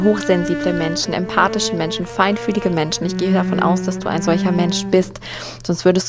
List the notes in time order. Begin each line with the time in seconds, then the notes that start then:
0.00 D4
1.05 A3
2.02 A#3
3.01 F#3
4.00 G3